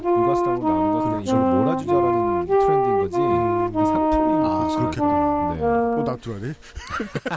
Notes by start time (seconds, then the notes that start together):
0.00 F4
0.58 D#4
1.23 C4
1.83 F4
2.45 G4
3.08 F4
3.70 D#4
4.94 D4
5.56 A#3